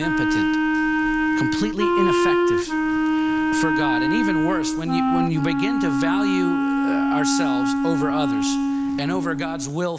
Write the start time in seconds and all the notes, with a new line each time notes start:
0.00 D#4
1.76 F4
2.65 D#4
4.84 C4
5.30 C#4